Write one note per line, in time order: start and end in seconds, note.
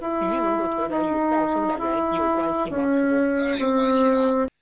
0.00 0.90 E4
0.90 1.78 D#4
1.78 2.68 E4
2.69 3.58 C#4
3.58 4.48 C4